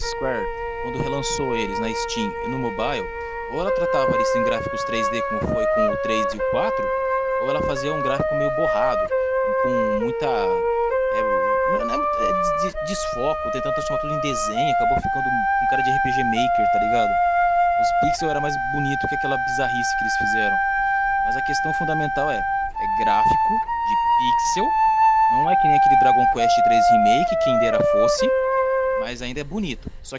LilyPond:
\new Staff \with { instrumentName = "flute" } { \time 4/4 \tempo 4 = 66 ais'1 | c''4 cis''4 dis''8 cis''8 c''4~ | c''8 cis''8 dis''4 c''4 ais'4 | c''4 d''4 dis''2 |
f''8 g''4. f''2 | g''1~ | g''4 a''4 ais''4 a''4 | g''4 f''4 e''8 d''8 c''4 | }